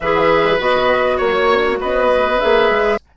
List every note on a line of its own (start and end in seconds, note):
0.00 0.59 E3
0.00 0.58 G#4
0.00 1.17 B4
0.00 0.59 E5
0.58 1.19 B3
0.58 2.38 F#4
0.58 1.17 D#5
1.17 1.79 A#3
1.17 1.77 C#5
1.79 2.40 B3
1.79 2.98 B4
1.79 2.39 D#5
2.39 2.70 A#3
2.39 2.98 G#4
2.39 2.98 E5
2.70 2.98 G#3